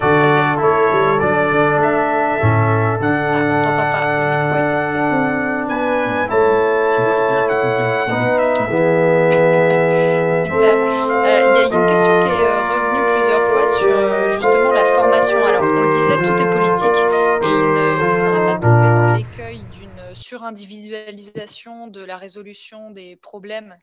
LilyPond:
<<
  \new Staff \with { instrumentName = "trumpet" } { \time 4/4 \tempo 4 = 100 d''4 cis''4 d''4 e''4~ | e''4 fis''2.~ | fis''4. gis''4 a''4.~ | a''8 fis''4. e''2~ |
e''2~ e''8 f''4 dis''8~ | dis''8 d''2. dis''8 | f''8 dis''8 d''4 c''2 | d''8 dis''8 c''2 ais'4 | }
  \new Staff \with { instrumentName = "horn" } { \time 4/4 a'1~ | a'1~ | a'4. b'4 cis''4.~ | cis''4. b'4 gis'4.~ |
gis'4. a'4 c''4 a'8~ | a'8 ais'2.~ ais'8 | c''4. ais'4. a'4 | ais'2 a'4 f'4 | }
  \new Staff \with { instrumentName = "trombone" } { \time 4/4 fis'4 e'4 d'2 | cis'4 d'2.~ | d'2~ d'8 e'4.~ | e'4. dis'4 b4.~ |
b4. c'2 f'8~ | f'2. g'4 | f'4. g'16 gis'16 g'4 f'4~ | f'4 g'4 f'8 dis'8 d'4 | }
  \new Staff \with { instrumentName = "tuba" } { \time 4/4 d4 a8 g8 fis8 d8 a4 | a,4 d2~ d8 d'8~ | d'8 c'4 b4 a4.~ | a4. b4 e4.~ |
e4. a2 f8~ | f8 ais2 a8 g4 | a4 ais4 dis4 f4 | ais4 dis4 f4 ais,4 | }
>>